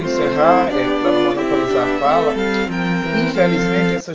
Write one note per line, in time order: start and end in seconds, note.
0.00 0.67 A3
0.00 0.69 C4
0.00 0.34 F4
0.00 0.69 C5
0.38 0.68 E4
0.68 1.35 B3
0.68 1.35 D4
0.68 1.02 G4
0.68 1.36 D5
1.02 1.35 F4
1.35 1.68 C4
1.35 1.68 E4
1.35 2.01 G4
1.35 2.36 E5
1.68 2.03 B3
1.68 2.01 D4
2.01 2.35 A3
2.01 4.01 C4
2.01 2.68 A4
2.35 2.68 G3
2.35 2.70 F5
2.68 3.01 F3
2.68 3.34 A#4
2.68 3.34 G5
3.03 3.34 E3
3.34 4.01 F3
3.34 4.01 A4
3.34 4.00 F5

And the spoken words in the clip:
encerrar, é, para não monopolizar a fala, infelizmente essa